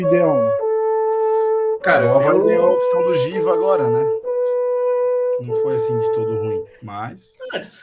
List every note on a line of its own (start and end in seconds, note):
0.00 0.59 C#5
0.59 1.80 A4
1.81 2.40 C#5
2.40 3.31 B4
3.31 4.22 A4
4.24 5.45 B4
5.48 6.69 A4